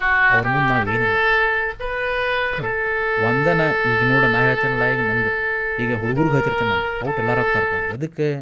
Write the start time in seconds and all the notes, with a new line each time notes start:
0.00 F#4
0.43 G4
0.85 A4
1.79 B4
2.62 A4
6.16 A#4
7.05 A4